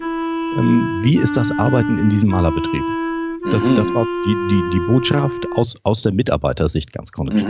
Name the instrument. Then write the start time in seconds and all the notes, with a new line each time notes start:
clarinet
0.00 E4
1.13 D4
2.26 E4
3.39 F4